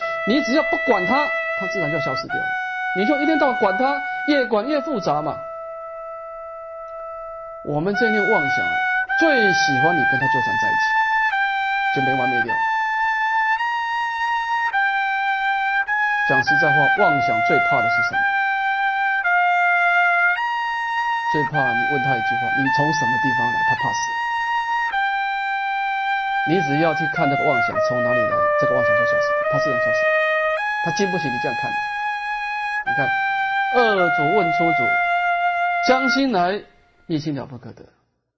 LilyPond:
\new Staff \with { instrumentName = "trumpet" } { \time 4/4 \tempo 4 = 53 e''2 fis''2 | e''2. fis''4 | g''4 a''4 g''4 a''4 | ais''4 g''4 gis''8 g''8 f''4 |
g''4 f''4 ais''4 g''4 | a''4 ais''4 g''2 | f''8 dis''8 d''4 dis''4 gis''4~ | gis''4 g''4 f''2 | }